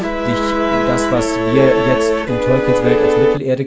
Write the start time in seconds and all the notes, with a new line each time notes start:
0.00 G#3 E4 B4 E5
1.13 A3 A4 C#5
2.26 B3 D4 G#4 B4
2.84 A4